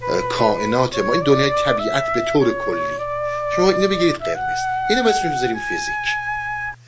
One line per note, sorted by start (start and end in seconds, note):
0.00 0.90 B4
0.91 1.20 C#5
1.20 1.78 D5
1.78 2.38 E5
2.39 2.98 C#5
2.98 4.18 D5
4.20 4.34 E5
4.34 5.53 F#5
5.53 6.73 G#5